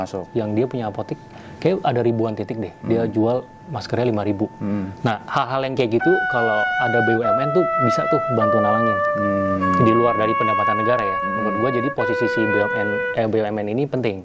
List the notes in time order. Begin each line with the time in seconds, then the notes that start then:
0.00 A5
5.99 F#5
7.22 E5
8.39 D5
9.60 C#5
11.97 B4